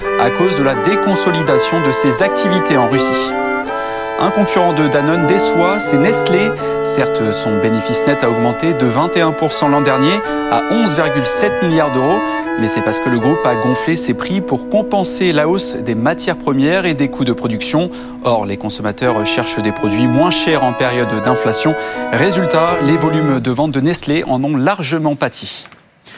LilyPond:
<<
  \new Staff \with { instrumentName = "trumpet" } { \time 4/4 \tempo 4 = 82 d''4 a'8 b'8 c''4 d''4 | e''8 f''8 g''2 f''4~ | f''4 e''2.~ | e''2 fis''4 gis''4 |
a''4 gis''4 a''4 fis''4~ | fis''1~ | fis''2 gis''2~ | gis''4 fis''4. e''4. | }
  \new Staff \with { instrumentName = "violin" } { \time 4/4 b'4 g'4 a'4 g'4~ | g'4 a'2. | gis'4 a'2.~ | a'4 cis''4 d''2 |
cis''4 b'4 cis''4 b'4~ | b'1~ | b'1 | cis''2 b'2 | }
  \new Staff \with { instrumentName = "trombone" } { \time 4/4 g'4 d'4 e'4 d'4 | c'8 d'8 e'2 a4 | b4 cis'2.~ | cis'4 a'2 b'4 |
e'2. dis'4~ | dis'1~ | dis'2 e'2~ | e'2 dis'4 gis'4 | }
  \new Staff \with { instrumentName = "tuba" } { \time 4/4 g2 a4 b4 | c'4 cis'2 d'4 | d4 a2.~ | a2 d'4 cis'8 b8 |
cis'8 dis'8 e'4 a4 b4~ | b1~ | b2 e'4 dis'4 | cis'8 b8 a4 b4 e4 | }
>>